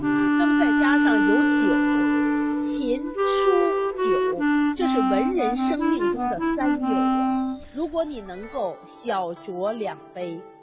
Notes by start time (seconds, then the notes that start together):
0.00 D4
3.14 G4
3.94 F#4
4.35 D4
4.76 C4
5.34 B3
5.54 C4
5.77 E4
5.97 F4
6.14 B3
6.37 E4
6.57 D4
6.78 C4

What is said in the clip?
那么再加上有酒，琴书酒，这是文人生命中的三有啊。如果你能够小酌两杯，